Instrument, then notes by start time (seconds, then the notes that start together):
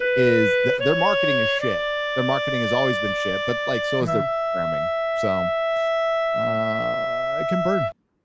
clarinet
0.00 B4
0.80 C#5
1.60 D5
4.06 E5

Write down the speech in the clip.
is th- their marketing is shit. Their marketing has always been shit, but like so is their programming. So uh, it can burn.